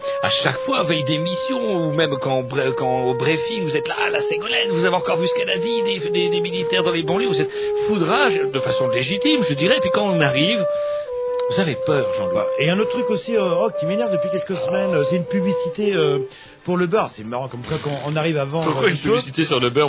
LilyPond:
\new Staff \with { instrumentName = "horn" } { \time 4/4 \tempo 4 = 118 cis''4 c''2.~ | c''4 ais'2~ ais'8. gis'16~ | gis'8. ais'4 b'4 ais'4 gis'16~ | gis'8. ais'4 g'4 gis'4 g'16~ |
g'8. c''4 b'4 c''4 d''16~ | d''4.~ d''16 b'4~ b'16 c''4~ | c''4 b'4 c''4 d''4~ | d''8 c''4. b'4 g'4 | }